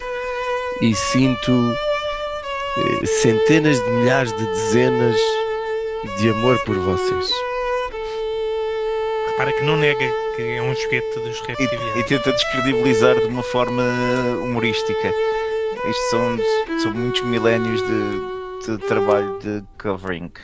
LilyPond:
\new Staff \with { instrumentName = "violin" } { \time 4/4 \tempo 4 = 99 b'4. cis''8 d''2 | cis''4 a'4 b'4 a'4~ | a'2 cis''4 fis'4 | b'4 a'2.~ |
a'2. d''8 cis''8 | d''8 e''8 a'4 b'2 | a'2 b'4 a'8 e'8 | fis'2. g'4 | }